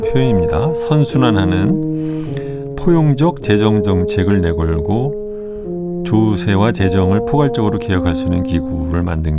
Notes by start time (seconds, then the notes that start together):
0.00 A#3
1.12 D#3
2.26 C#3
3.42 G#3
5.63 F3
6.79 A#3
7.92 C4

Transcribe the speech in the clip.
표현입니다. 선순환하는 포용적 재정 정책을 내걸고 조세와 재정을 포괄적으로 개혁할 수 있는 기구를 만든